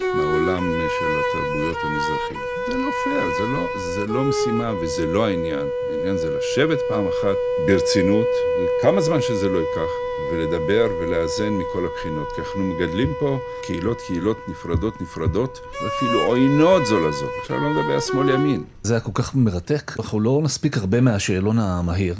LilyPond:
\new Staff \with { instrumentName = "violin" } { \time 4/4 \tempo 4 = 103 fis'4 b'2 ais'4 | b'2. gis'4 | b'1~ | b'1~ |
b'1~ | b'1~ | b'2. cis''4 | b'2 ais'4 fis'4 | }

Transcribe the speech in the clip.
מהעולם של התרבויות המזרחיות. זה לא פייר, זה לא, זה לא משימה וזה לא העניין. העניין זה לשבת פעם אחת ברצינות, כמה זמן שזה לא ייקח. ולדבר ולאזן מכל הבחינות. כי אנחנו מגדלים פה קהילות, קהילות נפרדות, נפרדות, ואפילו עוינות זו לזו. עכשיו לא מדבר על שמאל-ימין. זה היה כל כך מרתק, אנחנו לא נספיק הרבה מהשאלון המהיר.